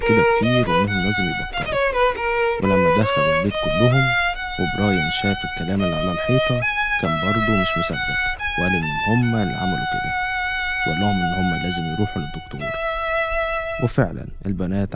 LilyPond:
\new Staff \with { instrumentName = "violin" } { \time 4/4 \tempo 4 = 138 ais'4 dis''8 b'8 fis''4. f''16 dis''16 | cis''8 b'8 ais'4 b'4 cis''4 | dis''4 f''4 fis''2~ | fis''4~ fis''16 dis''2 gis''8.~ |
gis''16 e''2 fis''4 gis''8.~ | gis''16 a''4 fis''2~ fis''8.~ | fis''1~ | fis''4 e''2. | }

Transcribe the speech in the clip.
كده كتير وإنهم لازم يبطلوا. ولما دخلوا البيت كلهم وبراين شاف الكلام اللي على الحيطة كان برضه مش مصدق وقال إنهم هما اللي عملوا كده. وقال لهم إن هما لازم يروحوا للدكتور. وفعلا البنات